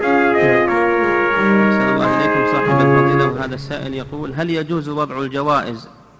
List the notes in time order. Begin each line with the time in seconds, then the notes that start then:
0.00 C#4 F4 G#4 F5
0.34 C4 D#5
0.67 A#3 A#4 C#5
1.01 G#3
1.35 G3 D#4
2.02 G#3 G#4 C5
2.66 C#3 F4 C#5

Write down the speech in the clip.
نعم. أحسن الله إليكم صاحب الفضيلة وهذا السائل يقول هل يجوز وضع الجوائز